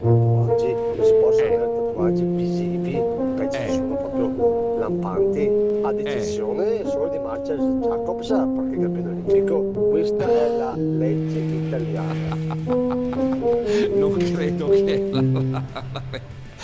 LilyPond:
\new Staff \with { instrumentName = "tuba" } { \time 4/4 \tempo 4 = 123 ais,4 ais4 a4 ais4 | f2 ais8 c'8 cis'8 c'8 | cis'8 c'8 ais4 f8 g8 gis4~ | gis2 cis'4. c'8 |
ais4 c'4 f4 g4 | gis4 ais4 dis2~ | dis2 b4 c'8 ais8 | gis8 g8 f4 g4 c4 | }